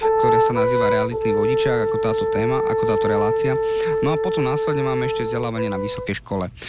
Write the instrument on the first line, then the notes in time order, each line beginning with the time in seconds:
horn
0.01 A4
0.54 B4
1.11 A4
5.55 B4